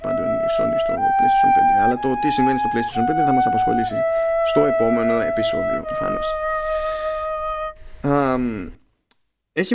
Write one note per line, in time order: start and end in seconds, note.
0.00 0.96 E5
0.96 1.93 G5
1.94 2.91 G#5
2.92 3.88 F#5
3.88 5.82 E5
5.82 7.75 D#5